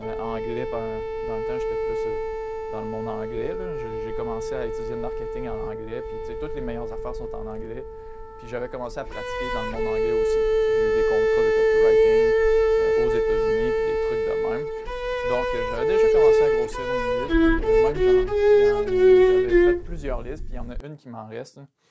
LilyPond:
\new Staff \with { instrumentName = "viola" } { \time 4/4 \tempo 4 = 97 a'1~ | a'1~ | a'1~ | a'2~ a'8. b'4 a'16~ |
a'1~ | a'1 | b'4. a'4. b'4 | e'8 a'8 fis'8 gis'4 fis'4 f'8 | }